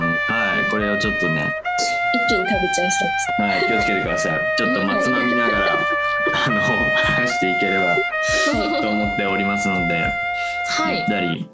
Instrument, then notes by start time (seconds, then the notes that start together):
trumpet
0.00 D5
0.80 D#5
1.64 F5
2.45 G5
3.25 F5
4.08 D#5
4.86 D5
6.49 D#5
7.29 F5
8.11 D#5
8.50 F5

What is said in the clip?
はい。これをちょっとね、一気に食べちゃいそうです。はい、気をつけてください。ちょっとまつまみながらあの話していければと思っておりますので。はい。ゆっ。たり。